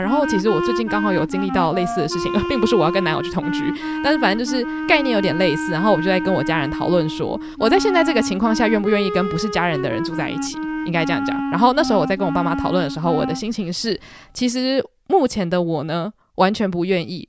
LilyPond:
\new Staff \with { instrumentName = "clarinet" } { \time 4/4 \tempo 4 = 143 cis'8 dis'8 f'4 dis'4 cis'8 c'8 | ais4 f'2. | d'4 dis'4. d'8 dis'4~ | dis'1~ |
dis'2 cis'2 | dis'4 gis'2 fis'8 e'8 | dis'8 cis'8 dis'4 cis'2 | c'4 cis'2 c'4 | }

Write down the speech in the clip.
然后其实我最近刚好有经历到类似的事情，呃，并不是我要跟男友去同居，但是反正就是概念有点类似。然后我就在跟我家人讨论说，我在现在这个情况下，愿不愿意跟不是家人的人住在一起？应该这样讲。然后那时候我在跟我爸妈讨论的时候，我的心情是，其实目前的我呢，完全不愿意。